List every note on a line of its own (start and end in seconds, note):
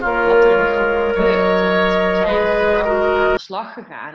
0.00 0.56 A#3
0.00 1.13 F4
0.00 2.27 A#4
0.00 1.14 C#5
0.56 1.13 G#3
1.14 2.26 F#3
1.14 2.27 C#5
1.14 3.37 D#5
2.26 3.37 G#3
2.26 2.84 G#4
2.26 2.84 B4
2.84 3.37 F#4
2.84 3.37 A#4